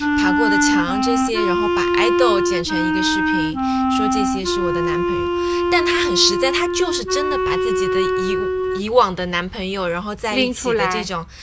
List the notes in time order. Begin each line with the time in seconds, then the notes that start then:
0.00 D4
0.86 C4
1.32 F4
2.65 D#4
3.53 C4
4.42 F4
7.04 F#4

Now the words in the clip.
爬过的墙这些，然后把爱豆剪成一个视频，说这些是我的男朋友。但他很实在，他就是真的把自己的以以往的男朋友，然后在一起的这种